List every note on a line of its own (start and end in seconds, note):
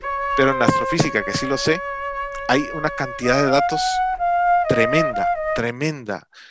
0.02 0.48 C#5
0.48 0.96 C5
0.97 3.22 C#5
3.22 3.46 D#5
3.46 3.68 F5
3.68 4.16 F#5
4.18 4.64 F5
4.64 5.12 D#5
5.13 5.35 F5
5.35 5.59 D#5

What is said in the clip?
Pero en astrofísica, que sí lo sé, hay una cantidad de datos tremenda, tremenda